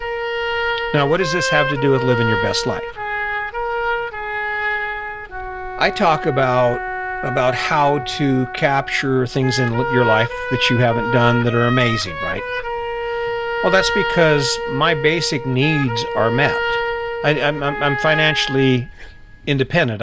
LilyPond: \new Staff \with { instrumentName = "oboe" } { \time 4/4 \tempo 4 = 102 ais'2 c''4 ais'4~ | ais'4 gis'4 ais'4 gis'4~ | gis'4 fis'2.~ | fis'1 |
gis'8 ais'4 b'4 ais'4 dis''8~ | dis''8 cis''8 b'8 ais'2~ ais'8~ | ais'2~ ais'8 gis'8 ais'4~ | ais'2 gis'2 | }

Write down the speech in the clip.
Now, what does this have to do with living your best life? I talk about about how to capture things in your life that you haven't done that are amazing, right? Well, that's because my basic needs are met. I, am I'm financially independent.